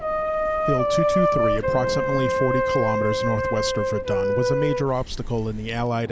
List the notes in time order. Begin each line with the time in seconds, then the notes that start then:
0.00 D#5
0.78 D5
1.61 C5
4.04 B4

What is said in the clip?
Hill 223, approximately 40 kilometers northwest of Verdun, was a major obstacle in the Allied